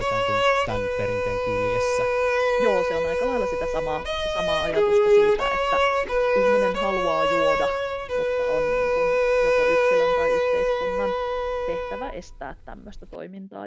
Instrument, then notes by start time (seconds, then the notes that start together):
violin
0.00 C#5
0.68 B4
4.05 D#5
4.74 G#4
5.38 C#5
6.08 B4
6.74 C#5
8.08 B4